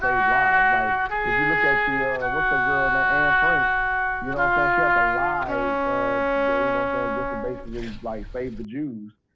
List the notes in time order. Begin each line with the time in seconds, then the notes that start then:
0.00 F#4
1.09 G#4
2.20 F#4
4.36 F4
5.46 C#4